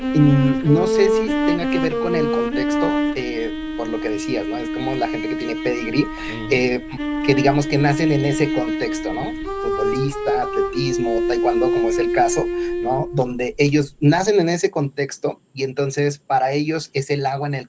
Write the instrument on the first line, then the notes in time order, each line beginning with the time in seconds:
viola
0.00 C4
0.65 A3
1.27 D4
1.60 C4
1.90 A#3
2.51 D4
3.17 D#4
6.97 D4
7.59 D#4
9.45 G4
10.11 G#4
10.42 G4
10.73 F4